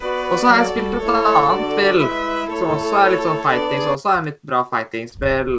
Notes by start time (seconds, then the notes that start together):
0.00 B3 F#4 B4 D5
0.47 F#3 A4
0.75 G3
0.99 A3 E4 C#5
1.49 D3 F#4 D5
1.94 G#3 E4 B4 E5
2.46 A3 A4 C#5
3.48 B3 D4 D5
3.73 G#4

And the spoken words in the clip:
Og så har jeg spilt et annet spill som også er litt sånn fighting, som også er en litt bra fighting-spill.